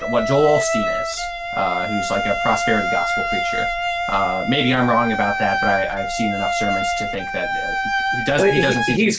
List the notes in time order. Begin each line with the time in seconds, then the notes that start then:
0.00 E5
1.16 F5
4.77 G5
5.96 F5
7.18 G5
8.38 G#5